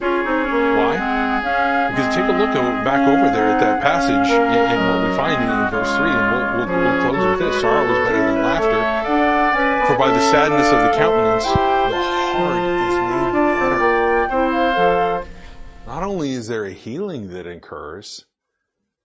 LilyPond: <<
  \new Staff \with { instrumentName = "flute" } { \time 4/4 \tempo 4 = 126 cis''2 fis''4 f''4 | dis''2 f''4 fis''4 | f''2 dis''2 | cis''1~ |
cis''4 e''2 fis''4 | gis''4 a''4 f''4 e''4 | g''4 a''2.~ | a''4 g''4. f''4. | }
  \new Staff \with { instrumentName = "oboe" } { \time 4/4 gis'1~ | gis'1~ | gis'4 ais'2 gis'8 fis'8 | f'2 gis'4 a'8 b'8 |
a'4. b'8 cis''4 d''4~ | d''4 e''4 d''4 c''4~ | c''1 | d''2 c''2 | }
  \new Staff \with { instrumentName = "clarinet" } { \time 4/4 f'8 dis'8 cis'4 c'4 cis'4 | c'2 cis'4 dis'4 | cis'2. c'4 | gis2 cis'4 fis'4~ |
fis'4 e'4 a'2 | b'4 a'2. | g'4 f'2.~ | f'2 e'4 a'4 | }
  \new Staff \with { instrumentName = "bassoon" } { \time 4/4 cis'8 c'8 ais4 gis4 cis'4 | gis2 cis'4 c'4 | cis'4 ais4 fis4 gis4 | cis2 f4 fis8 gis8 |
a8 b8 cis'4 a4 d'4 | cis'8 b8 cis'4 d'4 a4 | e'4 f'4 f4 f'8 e'8 | d'8 c'8 ais4 c'4 f4 | }
>>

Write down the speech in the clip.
Why? Because take a look back over there at that passage and what we find in verse three, and we'll, we'll, we'll close with this. Sorrow is better than laughter, for by the sadness of the countenance, the heart is made better. Not only is there a healing that occurs,